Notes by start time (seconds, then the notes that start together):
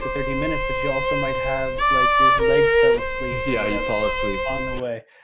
0.00 C5
1.79 D5
2.38 A#4
2.98 C5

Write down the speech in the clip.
to 30 minutes, but you also might have like your legs fell asleep. Yeah, you fall asleep on the way.